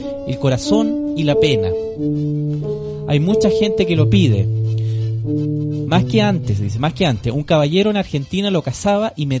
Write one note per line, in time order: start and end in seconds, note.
0.00 0.64 C#4
0.64 1.30 D4
1.31 1.96 A3
1.96 2.62 D3
2.62 3.28 G#3
3.29 3.94 A3
3.94 5.24 A2
5.24 5.90 D3
5.93 6.59 B2